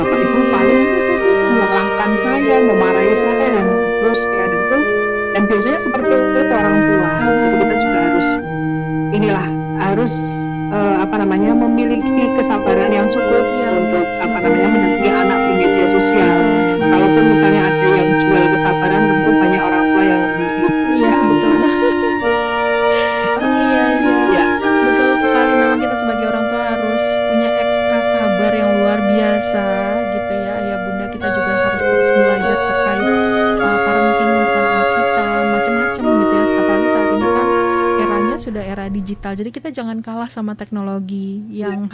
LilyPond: <<
  \new Staff \with { instrumentName = "trumpet" } { \time 4/4 \tempo 4 = 50 dis''2. d''4~ | d''4 dis''4 f''4 g''4~ | g''2. f''4~ | f''2 g''2~ |
g''4 gis''8 ais''2 gis''8~ | gis''8 g''4 f''2~ f''8~ | f''2 fis''2 | f''2 dis''4 cis''4 | }
  \new Staff \with { instrumentName = "violin" } { \time 4/4 c''4 ais'4 c''4 ais'4~ | ais'1~ | ais'2 c''2 | ais'1~ |
ais'2~ ais'8 d''4 dis''8 | ais'4 c''8 d''2~ d''8~ | d''2 cis''8 c''8 cis''8 dis''8 | cis''2 ais'2 | }
  \new Staff \with { instrumentName = "clarinet" } { \time 4/4 g'2 f'2~ | f'4 dis'4. d'8 dis'4~ | dis'1 | d'8 c'8 d'4 dis'2~ |
dis'4. f'4 ais'4 dis'8 | f'8 g'8 a'8 ais'2~ ais'8~ | ais'2.~ ais'8 gis'8~ | gis'2 fis'4 f'4 | }
  \new Staff \with { instrumentName = "tuba" } { \time 4/4 c'4 g4 a4 ais4 | gis4 g8 dis8 ais4 dis4~ | dis4 dis'8 d'8 c'8 ais8 gis4 | ais8 gis8 g8 f8 dis2 |
dis'4. d'4 ais4 c'8 | d'8 dis'4 ais2~ ais8~ | ais2~ ais8 gis8 ais8 c'8 | cis'2 dis'4 ais4 | }
>>